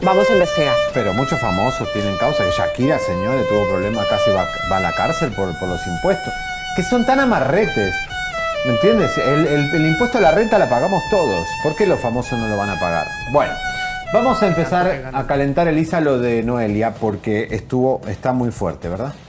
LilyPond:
\new Staff \with { instrumentName = "violin" } { \time 4/4 \tempo 4 = 130 c''4 d''4 e''2 | d''2 c''2~ | c''8 d''4 e''2 fis''8~ | fis''1~ |
fis''8 g''4 fis''8 e''8 d''4 e''8~ | e''8 fis''4. g''8 a''4.~ | a''2~ a''8 gis''4.~ | gis''4 fis''4. e''4. | }